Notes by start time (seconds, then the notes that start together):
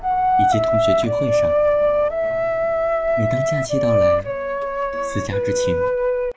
0.00 F#5
0.51 E5
1.05 D5
2.09 E5
3.68 D5
4.24 C#5
5.30 B4